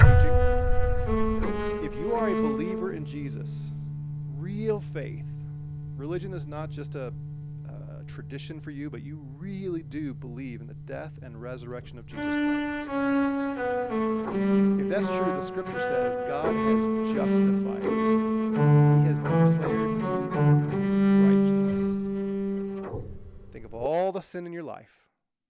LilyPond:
\new Staff \with { instrumentName = "double bass" } { \time 4/4 \tempo 4 = 84 b4. a8 gis4 a4 | d1~ | d1~ | d1~ |
d4 d'4 cis'4 b8 a8 | g4 fis4 b4 a4 | g4 a4 d4 e8 a8 | fis8 d8 g2. | }